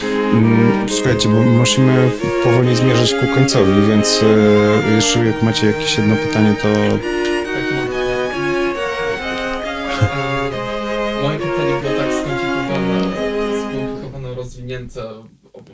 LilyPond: <<
  \new Staff \with { instrumentName = "violin" } { \time 4/4 \tempo 4 = 137 gis'4 ais'4 c''2~ | c''4 cis''4 dis''4 f''4 | dis''2 f''2 | g''1 |
ais''4 fis''4 gis''2 | fis''2 f''2 | dis''2 cis''4 dis''4 | f''4 dis''2. | }
  \new Staff \with { instrumentName = "violin" } { \time 4/4 dis'1 | gis'4 ais'4 gis'2 | g'4 gis'4 c''4 ais'4~ | ais'1~ |
ais'2 dis''4 cis''4~ | cis''4 dis''4. cis''16 c''16 cis''4 | c''2 ais'4 gis'8 fis'8 | f'4 ais'4 gis'2 | }
  \new Staff \with { instrumentName = "viola" } { \time 4/4 c'4 ais4 gis2 | dis'4 f'4 dis'4 cis'4 | dis'2. d'4 | dis'1 |
f'4 fis'2 f'4 | ais'4 gis'2.~ | gis'2 f'4 dis'4 | cis'2 c'2 | }
  \new Staff \with { instrumentName = "cello" } { \time 4/4 gis4 g4 gis2~ | gis4 ais4 c'4 cis'4~ | cis'4 c'4 gis4 ais4 | dis2. dis'4 |
d'4 dis'4 b4 cis'4 | ais4 c'4 cis'4 cis4 | gis2 ais4 c'4 | cis'4 fis4 gis2 | }
>>